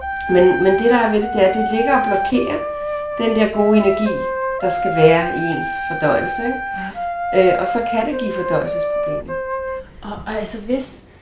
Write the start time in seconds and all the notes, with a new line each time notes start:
0.00 G5
1.19 F#5
1.74 G5
2.32 D5
3.51 E5
4.05 C5
4.59 F5
5.19 G5
6.94 F5
8.11 C5
8.64 D5
9.27 C5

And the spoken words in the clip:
Men, men det der er ved det, det er, at det ligger og blokerer den der gode energi, der skal være i ens fordøjelse. Ikke? Ja. Øh, og så kan det give fordøjelsesproblemer. Og, og altså hvis,